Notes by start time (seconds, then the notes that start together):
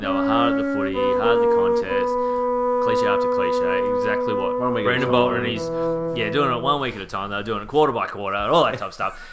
0.00 C#4
0.93 B3
1.21 A#3
1.87 B3
4.92 B2
5.53 E3